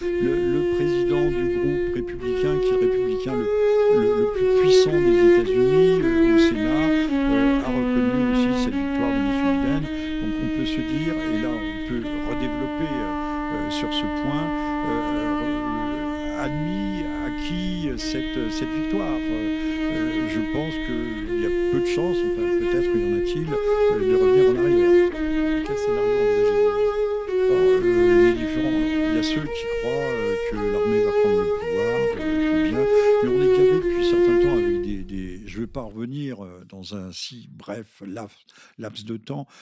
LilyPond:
\new Staff \with { instrumentName = "viola" } { \time 4/4 \tempo 4 = 55 f'2 fis'4 gis'4 | fis'8 f'8 fis'8 e'8 dis'8 cis'8 b4 | cis'4 dis'2 d'4~ | d'1~ |
d'8 dis'2. f'8~ | f'4. gis'8 fis'8 f'8 dis'8 gis'8~ | gis'4 fis'8 f'8 dis'4 ais'4 | gis'4 ais'8 dis'8 gis'8 fis'8 f'4 | }